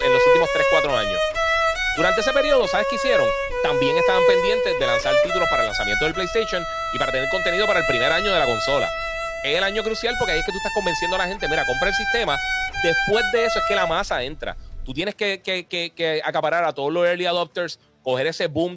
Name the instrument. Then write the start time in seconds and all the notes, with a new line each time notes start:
violin
0.00 B4
0.44 C#5
0.89 D#5
1.34 E5
1.75 F#5
1.96 E5
2.18 D#5
2.64 C#5
3.50 B4
4.80 C#5
5.03 D5
5.28 E5
5.69 F#5
6.14 E5
10.07 F#5
10.49 A5
11.40 G5
12.26 F#5
12.73 G5
13.12 F#5
13.34 E5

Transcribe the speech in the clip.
en los últimos 3, 4 años. Durante ese periodo, ¿sabes qué hicieron? También estaban pendientes de lanzar títulos para el lanzamiento del PlayStation y para tener contenido para el primer año de la consola. Es el año crucial porque ahí es que tú estás convenciendo a la gente, mira, compra el sistema. Después de eso es que la masa entra. Tú tienes que, que- que- que acaparar a todos los early adopters, coger ese boom